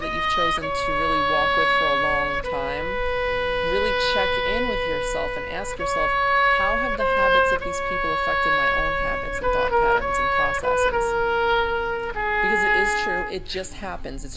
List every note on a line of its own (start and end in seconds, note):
0.00 0.61 D#5
0.61 2.43 C#5
2.43 5.76 B4
5.79 6.98 C#5
6.98 7.58 C5
7.60 9.42 C#5
9.42 9.71 B4
9.71 10.00 A#4
10.00 10.60 C#5
10.62 10.92 B4
10.92 12.13 A#4
12.15 13.36 G#4